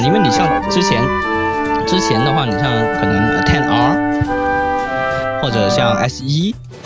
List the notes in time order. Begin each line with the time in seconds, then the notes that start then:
0.00 B3 D4 B4 G5
0.32 C#5
0.59 G3 G4 D5 A#5
0.93 F#4
1.06 B5
1.21 A3 E4 A5
1.53 D4
1.83 E4 C#5
2.12 G5
2.42 D3 D4 A4 F#5
3.63 D4
4.25 B3 G4 G5
4.84 C4 E5
5.45 G3 B3 D5
5.76 F4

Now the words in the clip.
因为你像之前 之前的话，你像可能 Ten R 或者像 S 一。